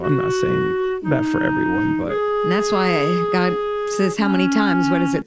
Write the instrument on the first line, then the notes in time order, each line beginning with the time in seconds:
clarinet
0.00 F#4
1.01 D#4
2.06 G#4
4.17 C#4